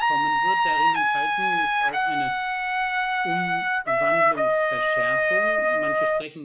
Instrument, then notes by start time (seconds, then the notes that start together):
trumpet
0.00 A#5
0.95 G#5
1.93 F#5
3.86 E5
4.36 D#5